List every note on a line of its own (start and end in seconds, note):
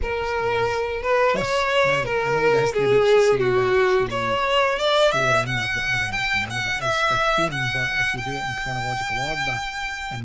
0.02 1.02 A#4
1.02 1.36 B4
1.36 2.04 C#5
2.05 2.73 A#4
2.73 3.39 G#4
3.39 4.07 F#4
4.10 4.78 C#5
4.78 5.11 D5
5.11 5.45 E5
5.45 6.12 F#5
6.12 6.46 G5
6.50 6.81 F#5
6.81 7.49 E5
7.51 8.17 F#5
8.17 10.21 G5